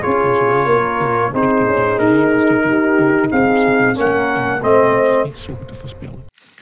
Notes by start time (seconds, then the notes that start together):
0.00 C#4 F4 G#4 C#5
0.65 A#3 A#4
1.32 C4 D#4 G#4 C5
1.67 C#4
1.98 D#4 A#4
2.68 G4
3.30 C4 G#4 F5
3.95 A#3 C#4 A#4 F#5
4.62 A3 C4 C5 D#5